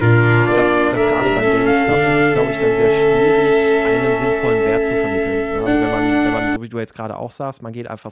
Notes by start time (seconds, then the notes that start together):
0.00 A#2 D4 F4 A#4
0.46 A#3 D5
0.95 A3 A#4 E5
1.19 G3
1.38 A3 C#4 A4
1.65 F5
1.88 D3 D4
2.34 A3 C#4 E5
5.65 D4 F#5